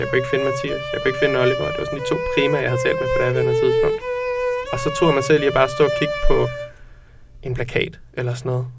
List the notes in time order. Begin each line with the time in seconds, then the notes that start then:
0.00 C#5
0.67 D5
1.97 B4
2.67 C5
3.33 A4
4.00 B4
4.65 C#5
5.36 D5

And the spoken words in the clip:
Jeg kunne ikke finde Mathias, jeg kunne ikke finde Oliver. Det var sådan de to primære, jeg havde talt med på det her tidspunkt. Og så tog jeg mig selv lige at bare stå og kigge på en plakat eller sådan noget.